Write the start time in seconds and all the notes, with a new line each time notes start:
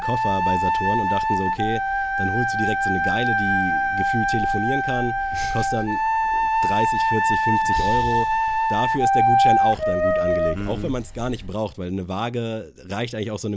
0.00 A5
1.57 G5
5.85 A5
8.98 G5
9.78 D#5